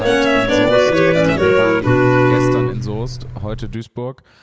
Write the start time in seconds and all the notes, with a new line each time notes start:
0.00 A#3 C#4 C#5 F#5
0.25 E5
0.46 B3 D4 D5
0.68 F#4 B4
0.89 E3 G4 C#5
1.14 C#4 D5
1.27 E5
1.36 F#3 F#4 A#4 C#5
1.60 E4
1.81 B2 D4 F#4 B4